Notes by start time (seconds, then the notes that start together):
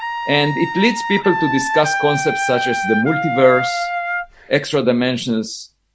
0.00 A#5
1.23 A5
1.84 G5
3.05 F5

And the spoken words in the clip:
And it leads people to discuss concepts such as the multiverse, extra dimensions,